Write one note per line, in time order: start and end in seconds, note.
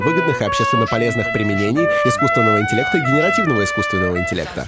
0.00 0.43 B4
0.45 0.87 C#5
0.87 1.74 E5
1.75 2.18 D5
2.18 2.60 E5
2.60 3.04 F#5
3.04 3.46 E5
3.46 4.11 D5
4.14 4.33 E5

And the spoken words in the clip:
выгодных и общественно полезных применений искусственного интеллекта и генеративного искусственного интеллекта.